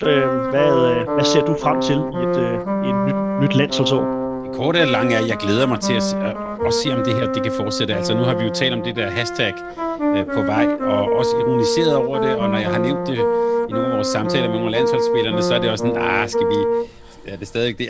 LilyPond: \new Staff \with { instrumentName = "bassoon" } { \time 4/4 \tempo 4 = 114 c'4 e4 d4 c4 | f4 g2 c4~ | c4 c'4 gis4 g4 | gis8 ais8 c'2 f4~ |
f4 f'4. e'8 d'8 cis'8 | d'8 c'8 ais2 a8 g8 | f4 ais4 c'4 f4 | ais4 f4 ais,4 ais4 | }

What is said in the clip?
Øh, hvad, øh, hvad ser du frem til i et, øh, et nyt, nyt landsholdsår? Det korte og lange er, at jeg glæder mig til at, at, at se, om det her det kan fortsætte. Altså nu har vi jo talt om det der hashtag øh, på vej, og også ironiseret over det, og når jeg har nævnt det i nogle af vores samtaler med nogle af landsholdsspillerne, så er det også sådan, ah, skal vi, er det stadig det?